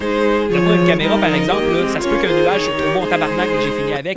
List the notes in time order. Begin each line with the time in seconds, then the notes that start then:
0.00 G#3 D#4 G#4 C5
0.49 F3 F4 C#5
0.99 G3 D#4 A#4 D#5
1.25 F3
1.48 D#3 A#3 G4
1.76 G#3 C4
1.98 A#3 C#4 F4 C#5
2.22 F4 G#4 C5
2.48 D#3 D#4 C#5
2.76 G4
2.99 G#3 G#4 C5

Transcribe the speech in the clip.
Donne-moi une caméra, par exemple, là. ça se peut qu'un nuage, je le trouve bon en tabarnak, mais que j'ai fini avec.